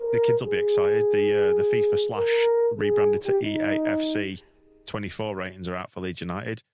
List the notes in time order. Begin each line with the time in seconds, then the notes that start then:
0.00 A#4
0.44 G#4
2.14 A#4
2.77 G#4
3.24 G4
3.42 D#4